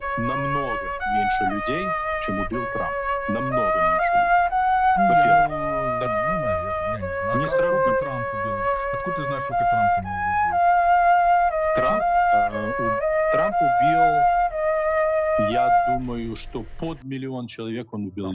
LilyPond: \new Staff \with { instrumentName = "flute" } { \time 4/4 \tempo 4 = 120 cis''2 fis''4 dis''4~ | dis''4 cis''2 dis''4 | f''4 fis''4 f''4 dis''4~ | dis''2 cis''4 c''4 |
cis''2. f''4 | gis''4 f''2 dis''4 | f''4 cis''4 dis''4 f''4~ | f''4 dis''2 f''4 | }